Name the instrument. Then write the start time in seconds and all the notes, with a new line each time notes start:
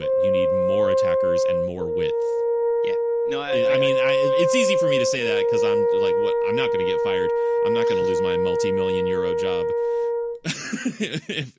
horn
0.00 C5
1.77 A#4
3.46 C5
5.19 A#4